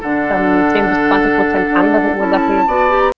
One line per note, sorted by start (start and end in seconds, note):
0.00 1.69 D3
0.00 2.19 D4
0.00 2.64 A4
0.00 2.18 F#5
1.69 2.17 D4
2.18 2.66 C#4
2.18 2.67 E4
2.18 2.99 A5
2.66 3.12 B3
2.66 2.89 F#4
2.66 3.12 D5
2.89 3.12 G4
2.99 3.11 A#5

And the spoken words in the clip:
ähm, 10 bis 20 Prozent andere Ursachen,